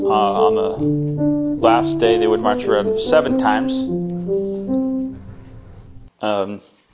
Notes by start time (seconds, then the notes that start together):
0.00 G3
0.35 A3
0.77 D3
1.17 D4
1.61 E4
2.03 F4
2.42 B3
2.63 G3
2.83 A3
3.05 B3
3.28 C4
3.87 F3
4.26 G3
4.67 C4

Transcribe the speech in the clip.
Uh, on the last day, they would march around seven times. Um,